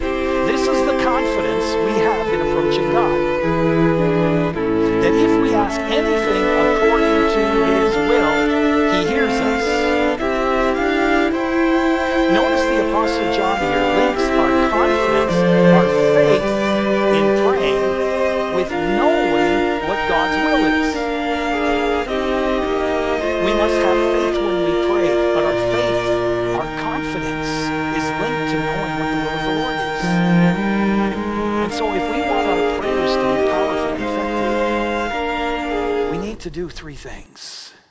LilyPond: <<
  \new Staff \with { instrumentName = "violin" } { \time 4/4 \tempo 4 = 53 c''2 b'2 | a'4 e''2 f''8 e''8 | f''4 e''8 f''8 g''4. f''8~ | f''8 e''4 d''2 dis''8~ |
dis''8 f''4 g''4 f''4 dis''8~ | dis''4. d''2 g''8~ | g''1 | f''4 dis''4 f''2 | }
  \new Staff \with { instrumentName = "violin" } { \time 4/4 g'4 a'2 gis'4 | e'4 a'2.~ | a'4 g'4 c''2 | g'4 c''4. b'4 c''8~ |
c''8 ais'2~ ais'8 gis'8 g'8~ | g'8 c''4 ais'2~ ais'8~ | ais'1~ | ais'8 gis'8 g'4 c''4 ais'8 gis'8 | }
  \new Staff \with { instrumentName = "viola" } { \time 4/4 e'2 f'4 e'8 d'8 | cis'4. d'8 e'8 cis'8 d'4 | c'8 d'8 e'2. | d'8 e'8 f'16 g'16 a'4 g'4.~ |
g'8 f'4 dis'4 d'4 dis'8~ | dis'8 f'2. dis'8~ | dis'1 | d'4 dis'2 d'4 | }
  \new Staff \with { instrumentName = "cello" } { \time 4/4 c'4 a4 d4 e4 | a,4 a8 b8 cis'8 a8 d'4 | a8 b8 c'8 d'8 e'4 a4 | b8 c'8 a8 f8 d8 g4 c'8~ |
c'8 d'4 dis'4 ais4 c'8 | ais8 a4 ais4 ais,4 dis8~ | dis2~ dis8 f8 g8 gis8 | ais4 c'8 ais8 gis4 ais4 | }
>>